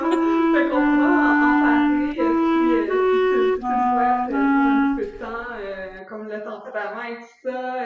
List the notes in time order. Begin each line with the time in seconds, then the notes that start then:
0.00 E4
0.70 D4
2.15 E4
2.86 F#4
3.58 B3
4.28 C#4